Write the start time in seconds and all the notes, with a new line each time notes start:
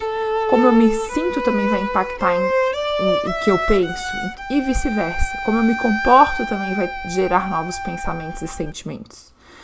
0.00 A4
1.08 B4
2.19 C5
2.73 D5
3.26 E5
3.82 F#5
4.37 G5